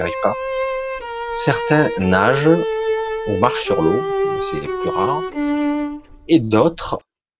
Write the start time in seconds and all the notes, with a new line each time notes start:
0.00 C5
1.00 A#4
2.02 A4
3.65 G4
4.65 F#4
5.33 D4